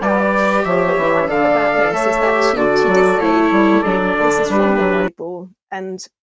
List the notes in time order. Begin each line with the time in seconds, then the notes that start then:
0.00 G3 G4 B4 D5
0.64 F3 C#5 E5
0.97 E3
1.27 D3 A4 D5 F5
1.91 A3 C#5 E5
2.24 G4
2.54 D3 F#4 A4 D5
2.86 F#3
3.20 A3 E4 C#5
3.51 G3
3.82 F#3 D4 D5
4.17 D3
4.49 G3 G4 B4
4.79 F#3